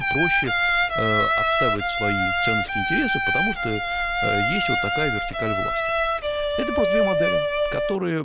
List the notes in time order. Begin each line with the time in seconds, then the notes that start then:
0.00 G5
0.46 F5
0.89 E5
1.78 F5
2.68 G5
3.55 F5
5.33 E5
6.21 D5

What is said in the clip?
проще э, отстаивать свои ценности и интересы, потому что э, есть вот такая вертикаль власти. Это просто две модели, которые